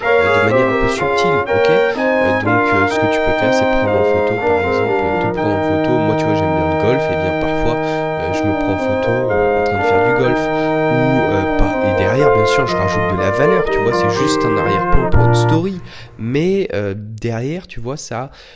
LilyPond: <<
  \new Staff \with { instrumentName = "trumpet" } { \time 4/4 \tempo 4 = 123 f''4 e''4 f''4 g''4 | gis''4 f''4 g''2 | f''2. g''4~ | g''1~ |
g''2. f''4~ | f''4 g''2.~ | g''4 f''4 dis''4 d''4 | dis''8 d''8 c''2 ais'4 | }
  \new Staff \with { instrumentName = "horn" } { \time 4/4 cis''4 c''8 ais'8 gis'4 cis''4 | c''4 ais'2 c''4~ | c''4 ais'2.~ | ais'1~ |
ais'2 c''2 | ais'1 | c''2 ais'8 a'8 ais'4~ | ais'2~ ais'8 a'8 f'4 | }
  \new Staff \with { instrumentName = "trombone" } { \time 4/4 ais'8 gis'8 g'4 f'4 ais'4 | dis'4 f'4 dis'2~ | dis'4 d'8 c'8 d'4 dis'4~ | dis'1~ |
dis'1 | d'4 dis'2.~ | dis'4 f'2. | dis'8 f'8 g'4 f'8. dis'16 d'4 | }
  \new Staff \with { instrumentName = "tuba" } { \time 4/4 ais4 c'4 cis'4 ais4 | c'4 d'4 dis'4 c'4 | gis4 ais8 gis8 g8 f8 dis4~ | dis1~ |
dis4 dis'8 d'8 c'8 ais8 gis4 | ais4 dis2 dis'8 d'8 | c'8 ais8 a4 f4 ais8 a8 | g8 f8 dis4 f4 ais,4 | }
>>